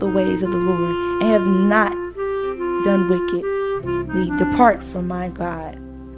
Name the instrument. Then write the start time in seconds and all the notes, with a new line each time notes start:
clarinet
0.00 D#4
0.42 F4
2.15 G4
2.56 F4
3.39 G4
3.83 F4
4.05 D#4
4.25 D4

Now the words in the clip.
the ways of the Lord and have not done wickedly. Depart from my God.